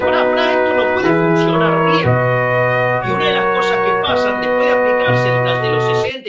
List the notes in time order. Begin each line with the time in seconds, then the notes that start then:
0.00 B3 D#4 F#4 B4
1.01 E3 E4 G#4
1.51 A#4 C#5
2.02 B2 F#4 B4 D#5
3.01 F#3 C#5
3.08 A#4
4.06 B3 B4 D#5
5.06 B2
5.59 A4